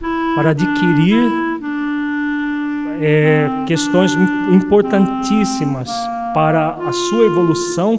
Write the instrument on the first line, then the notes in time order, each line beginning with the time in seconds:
clarinet
0.01 E4
0.55 D4
1.08 E4
1.59 D4
3.20 C4
3.71 D4
4.80 C4
5.84 A#3
6.77 F4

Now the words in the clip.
para adquirir é, questões importantíssimas para a sua evolução